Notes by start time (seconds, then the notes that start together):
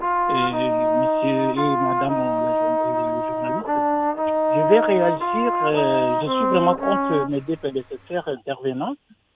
0.00 F4
0.52 D#4
1.56 F4
2.07 D#4
3.66 D4
4.16 D#4
5.20 F4
5.75 D#4
6.25 C4
6.78 C#4